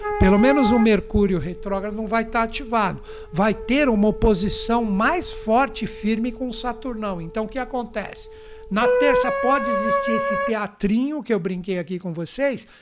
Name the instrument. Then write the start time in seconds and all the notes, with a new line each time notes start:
flute
0.00 G#4
0.85 A4
8.81 B4
9.23 C#5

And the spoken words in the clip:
pelo menos o Mercúrio retrógrado não vai estar ativado. Vai ter uma oposição mais forte e firme com o Saturnão. Então o que acontece? Na terça pode existir esse teatrinho que eu brinquei aqui com vocês,